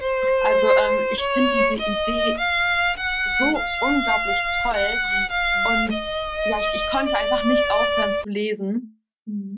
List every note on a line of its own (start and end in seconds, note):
0.00 1.17 C5
1.17 1.76 C#5
1.79 2.37 D#5
2.37 2.96 F5
2.96 3.54 F#5
3.54 4.72 F5
4.72 5.29 F#5
5.29 5.88 F5
5.90 7.05 D#5
7.05 8.23 D5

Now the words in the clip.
Also ähm, ich finde diese Idee so Gut. unglaublich toll mhm. und ja, ich, ich konnte einfach nicht aufhören zu lesen mhm.